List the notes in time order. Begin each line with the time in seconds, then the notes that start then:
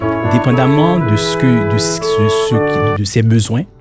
0.00 A2 C#4 E4 C#5
0.22 B2 D4
0.49 C#3 E4 A4
0.73 D3
0.99 E3 G#4 B4
1.99 A3 A4 C#5
2.50 D3 F#4 D5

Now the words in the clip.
dépendamment de ce que, de ce, de ce qui- de ses besoins,